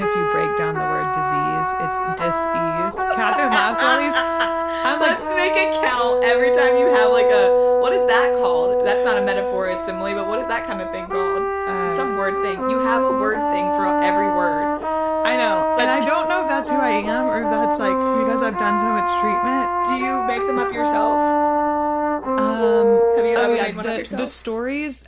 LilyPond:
\new Staff \with { instrumentName = "trombone" } { \time 4/4 \tempo 4 = 81 gis'4 fis'2 e'4 | fis'4 e'2 dis'4 | b1~ | b4 e'2 g'4~ |
g'4 c'4 d'2 | dis'2~ dis'8 d'8 dis'8 d'8 | c'4 f'2 fis'8 g'8 | d'2 c'8 ais4. | }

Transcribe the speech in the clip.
if you break down the word disease, it's dis-ease. Catherine laughs at all these. I'm like, Let's make it count every time you have like a what is that called? That's not a metaphor or a simile, but what is that kind of thing called? Uh, Some word thing. You have a word thing for every word. I know. And I don't know if that's who I am or if that's like because I've done so much treatment. Do you make them up yourself? Um, Have you ever made one the, up yourself? The stories,